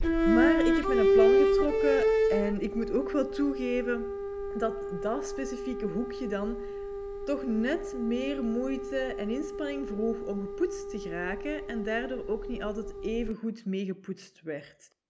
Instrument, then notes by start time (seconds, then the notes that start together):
viola
0.03 E4
0.83 G4
1.67 A4
2.52 G4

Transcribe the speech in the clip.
Maar ik heb met een plan getrokken en ik moet ook wel toegeven dat dat specifieke hoekje dan toch net meer moeite en inspanning vroeg om gepoetst te geraken en daardoor ook niet altijd even goed mee gepoetst werd.